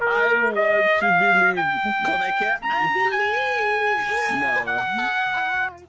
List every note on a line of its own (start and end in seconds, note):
0.00 0.52 A#4
0.55 1.01 D#5
1.01 1.52 F5
1.55 2.59 G5
2.61 3.11 A#5
3.11 4.65 G#5
4.65 5.69 F#5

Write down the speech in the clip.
I want to believe. Como é que é? I believe! Não,